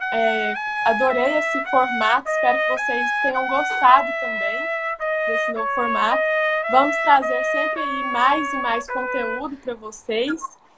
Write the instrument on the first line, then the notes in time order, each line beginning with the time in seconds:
trumpet
0.00 F#5
0.55 G#5
1.09 E5
1.65 F#5
2.25 D#5
2.76 G#5
3.33 F#5
3.87 E5
4.99 D#5
5.55 C#5
6.09 D#5
6.63 E5
7.21 D#5
7.75 C#5
8.88 B4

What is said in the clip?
É, adorei esse formato. Espero que vocês tenham gostado também desse novo formato. Vamos trazer sempre aí mais e mais conteúdo para vocês.